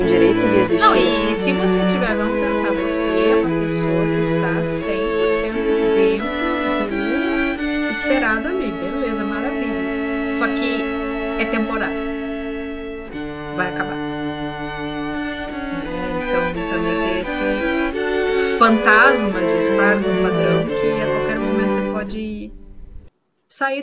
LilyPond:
<<
  \new Staff \with { instrumentName = "violin" } { \time 4/4 \tempo 4 = 87 a'8 b'8 cis''4 d''4 b'4 | cis''4 b'2 cis''4 | a'4 e''4 g''4 fis''4 | e''1~ |
e''2. fis''4~ | fis''2.~ fis''8 g''8 | a''4 g''4 fis''4 d''4 | c''4 d''4 c''4 b'4 | }
  \new Staff \with { instrumentName = "violin" } { \time 4/4 e'4 a'2 b'4~ | b'8 a'8 gis'2 a'4 | e'4 a'2.~ | a'1~ |
a'1~ | a'2. b'4 | cis''4 b'4 a'4 b'4 | e'4 fis'8 g'8 a'8 fis'8 g'4 | }
  \new Staff \with { instrumentName = "viola" } { \time 4/4 cis'8 d'8 e'4 fis'4 e'4~ | e'1 | cis'4 d'4 e'4 d'4 | cis'1~ |
cis'2. d'4~ | d'1 | e'4 d'8 e'8 fis'4 gis'4 | a'4 a4 d'2 | }
  \new Staff \with { instrumentName = "cello" } { \time 4/4 a,4 a8 gis8 fis4 gis4 | a4 e2 a4~ | a4 b4 cis'4 d'4 | a1~ |
a2. d4~ | d2 d'8 cis'8 b4 | a4 b8 cis'8 d'8 cis'8 b4 | a8 g8 fis8 e8 d4 g4 | }
>>